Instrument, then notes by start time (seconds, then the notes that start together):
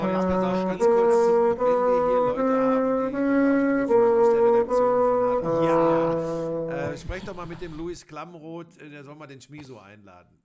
bassoon
0.00 F#3
0.78 A#3
1.57 B3
2.35 C4
3.11 C#4
3.87 A#3
4.67 B3
5.41 E3